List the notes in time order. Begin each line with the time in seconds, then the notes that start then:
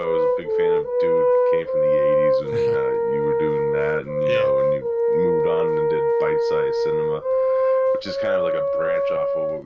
0.00 B4
0.44 A4
0.84 B4
1.65 C5
2.44 A#4
4.06 C5
4.81 A#4
7.21 C5
8.04 C#5